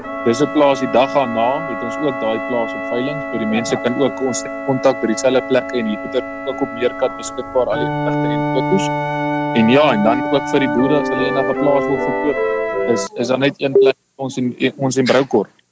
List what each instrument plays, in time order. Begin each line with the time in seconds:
0.00 tuba A3, trombone C#4, horn A4, trumpet E5
7.70 tuba D3, trombone D4, trumpet F#5
10.01 tuba D4
10.75 tuba C4, horn G4, trumpet D5
11.17 tuba B3
11.54 trombone C4, tuba C4, trumpet E5
11.93 tuba B3, trombone D4
12.31 tuba A3, trombone E4, horn C5
12.71 tuba G3, horn B4